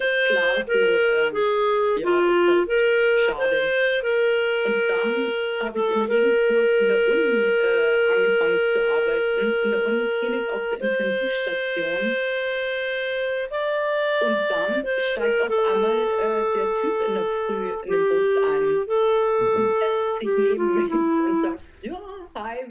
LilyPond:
\new Staff \with { instrumentName = "clarinet" } { \time 4/4 \tempo 4 = 89 c''4 ais'4 gis'4 f'4 | ais'4 c''4 ais'2~ | ais'8 a'8 ais'2.~ | ais'1 |
c''1 | d''2 c''8 ais'8 a'4~ | a'2~ a'8 g'4. | a'2 g'8 f'8 e'4 | }